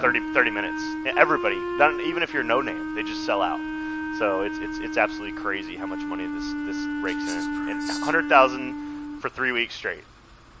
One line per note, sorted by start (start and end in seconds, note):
0.00 1.09 D#4
1.09 2.24 F4
2.28 5.74 D#4
5.74 9.20 D4